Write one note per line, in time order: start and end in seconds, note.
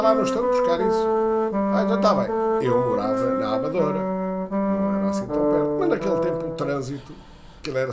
0.00 0.38 C4
0.40 0.77 B3
0.77 1.51 A3
1.51 2.26 G3
2.26 2.63 A3
2.63 2.99 B3
2.99 3.74 C4
3.76 4.49 F#3
4.49 5.24 G3
5.27 5.97 D3
5.97 6.72 E3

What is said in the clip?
lá no instante buscar isso. Ah, então está bem. Eu morava na Amadora, não era assim tão perto. Mas naquele tempo o trânsito, que era